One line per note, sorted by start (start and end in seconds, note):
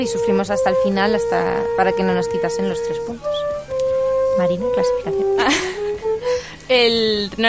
0.00 0.46 A#4
0.48 0.94 C5
0.94 3.21 A#4
3.21 3.67 D5
3.68 4.59 C5
4.59 5.03 B4
5.03 5.49 G4
5.52 5.74 F#4
5.74 5.97 G#4
6.01 6.21 A4
6.21 6.44 B4